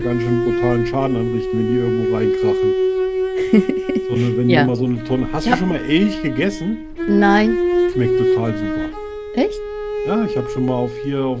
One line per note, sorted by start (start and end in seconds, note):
0.00 0.97 F4
0.97 4.94 F#4
4.95 6.93 D#4
6.97 7.45 E4
7.45 7.93 F4
7.93 8.42 F#4
8.42 8.91 D#4
8.92 11.39 G#4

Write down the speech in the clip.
ganz schön brutalen Schaden anrichten, wenn die irgendwo reinkrachen. So eine, wenn die Ja. mal so eine Tonne. Hast du Ja. schon mal Elch gegessen? Nein. Schmeckt total super. Echt? Ja, ich habe schon mal auf hier auf